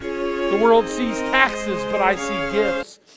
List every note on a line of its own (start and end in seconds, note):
0.00 0.71 C#4
0.00 0.71 F4
0.00 1.06 G#4
0.00 0.71 C#5
0.71 1.44 C4
0.71 1.42 D#4
0.71 2.14 D#5
1.06 1.41 A#4
1.42 2.15 G#3
1.42 2.83 G#4
1.42 2.15 C5
2.15 2.83 C#4
2.15 2.50 C#5
2.15 2.83 F5
2.50 2.83 C5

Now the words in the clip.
The world sees taxes, but I see gifts.